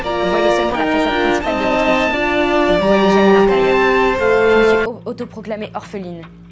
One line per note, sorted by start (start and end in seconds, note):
0.00 0.69 A#3
0.00 0.73 F4
0.00 0.72 D5
0.00 0.73 A#5
0.72 1.08 D#4
0.72 1.09 D#4
0.72 1.41 A#4
0.72 1.40 G5
1.08 1.43 D4
1.08 1.42 F4
1.40 2.10 C4
1.40 2.11 D#4
1.40 2.12 D#5
1.40 2.78 A5
2.10 2.79 D4
2.10 2.81 F4
2.10 3.46 D5
2.79 3.48 G3
2.79 4.17 G4
2.79 3.49 A#5
3.46 4.18 C4
3.46 4.84 C5
3.46 4.18 A5
4.17 4.86 A3
4.17 4.86 A4
4.17 4.86 F5